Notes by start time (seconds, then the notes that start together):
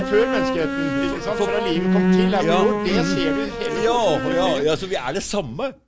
0.00 C4
0.58 C#4
1.17 A#3
1.74 F#3
2.31 G#3
2.90 C#4
3.48 A#3
4.04 C4